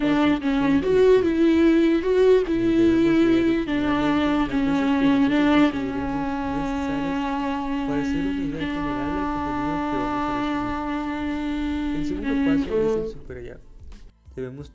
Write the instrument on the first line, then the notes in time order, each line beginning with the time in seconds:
viola
0.00 D4
0.41 C#4
0.82 F#4
1.22 E4
2.02 F#4
2.47 E4
3.66 D4
4.50 C#4
5.30 D4
5.72 C#4
8.59 D4
12.22 C#4
12.69 A3